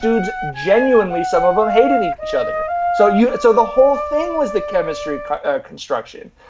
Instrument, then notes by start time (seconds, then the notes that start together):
flute
0.00 F#5
0.53 G#5
1.07 F#5
1.61 F5
2.18 D#5
2.68 F5
3.27 D5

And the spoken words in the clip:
dudes genuinely, some of them hated each other. So you, so the whole thing was the chemistry co- uh, construction.